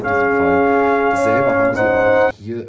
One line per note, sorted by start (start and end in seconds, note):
0.00 1.73 C#4
0.00 2.31 C#4
0.00 1.15 G#4
0.00 1.75 F5
1.15 1.73 C#5
1.74 2.31 D#4
1.74 2.31 C5
1.74 2.31 F#5